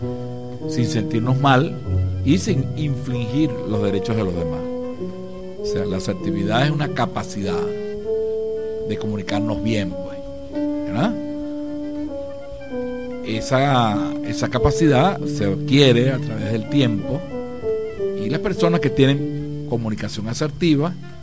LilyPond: \new Staff \with { instrumentName = "tuba" } { \time 4/4 \tempo 4 = 97 b,4 dis4 b,4 fis,4 | b,4 b4 ais4 b4 | fis4 gis8 fis8 e4 fis4 | gis4 a2 d'4 |
cis'4 d'2~ d'8 cis'8~ | cis'8 b4 cis'4 d'4 a8~ | a8 d2 cis'8 d'8 cis'8 | b8 a8 g4 a4 d4 | }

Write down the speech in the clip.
sin sentirnos mal y sin infringir los derechos de los demás. O sea, la asertividad es una capacidad de comunicarnos bien, pues. ¿verdad? Esa, esa capacidad se adquiere a través del tiempo y las personas que tienen comunicación asertiva